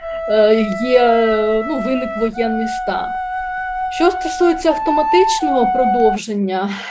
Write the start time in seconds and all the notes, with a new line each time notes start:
0.00 E5
2.33 F#5
4.66 A5
5.39 F#5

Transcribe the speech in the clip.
е, є ну, виник воєнний стан. Що стосується автоматичного продовження,